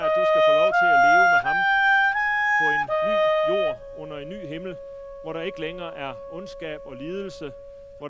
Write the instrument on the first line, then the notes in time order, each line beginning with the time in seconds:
clarinet
0.00 D#5
0.71 F5
1.43 G5
2.13 G#5
2.88 D#5
3.74 C#5